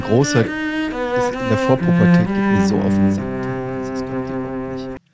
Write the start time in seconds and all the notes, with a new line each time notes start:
0.00 C4
0.22 D4
0.46 D#4
0.91 B3
1.33 C4
1.80 F3
2.25 G3
2.72 G2
3.18 C3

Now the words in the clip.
Großer ist in der Vorpubertät, geht mir so auf den Sack teilweise. Das glaubt ihr überhaupt nicht.